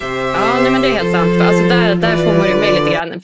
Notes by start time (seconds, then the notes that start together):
0.00 C3 G4 C5 E5
0.97 F3 F4 A4 C5
1.99 E3 B4 D5
2.48 D3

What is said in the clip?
Ja, nej men det är helt sant. För alltså där, där fångar du mig lite grann.